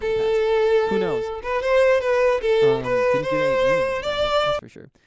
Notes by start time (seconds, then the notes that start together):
0.01 A4
1.42 B4
1.62 C5
2.00 B4
2.41 A4
2.84 B4
3.22 C5
4.02 D5